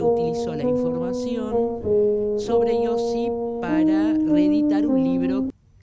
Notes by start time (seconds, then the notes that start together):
0.00 A#3
0.60 B3
1.51 A#3
1.83 G#3
2.47 A#3
3.67 D#4
4.28 D4
4.87 C4